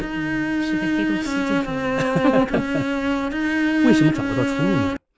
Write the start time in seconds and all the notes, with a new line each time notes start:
0.00 D#4
1.25 C#4
1.64 C4
2.49 C#4
3.31 D#4
4.14 C#4